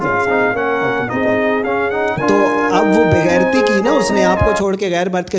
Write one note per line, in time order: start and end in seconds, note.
0.00 0.28 C#4
0.00 0.27 F4
0.00 0.54 G#4
0.00 0.56 F5
0.28 0.52 C4
0.28 0.54 D#4
0.52 1.07 A#3
0.52 1.08 C#4
0.52 1.09 A#4
0.52 1.09 F#5
1.08 1.63 C4
1.08 1.63 D#4
1.08 2.15 G#4
1.08 1.63 D#5
1.63 2.18 C#4
1.63 1.91 C#4
1.63 1.90 F5
1.90 2.19 D#4
1.90 2.17 F#5
2.15 2.73 D4
2.15 2.72 F4
2.15 3.24 A#4
2.15 2.72 G#5
2.72 3.53 D#4
2.72 3.27 D#4
2.72 3.25 G5
3.25 3.54 C4
3.25 3.82 C5
3.25 3.80 G#5
3.53 3.81 G#3
3.53 4.07 G#4
3.82 4.08 A#3
3.82 4.10 C#5
3.82 4.36 A#5
4.07 4.35 C4
4.07 4.34 D#4
4.07 4.60 D#5
4.35 4.60 C#4
4.35 4.60 F4
4.35 4.60 G#5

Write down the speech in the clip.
جا سکے گا اوکما کال تو اب وہ بغیرتی کی نا، اس نے آپ کو چھوڑ کے غیر مرد کے